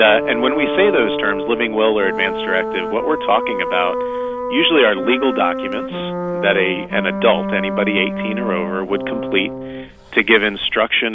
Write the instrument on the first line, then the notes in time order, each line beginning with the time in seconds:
bassoon
0.00 D3
1.97 A3
2.95 B3
4.93 C4
5.90 F3
6.89 G3
8.87 C3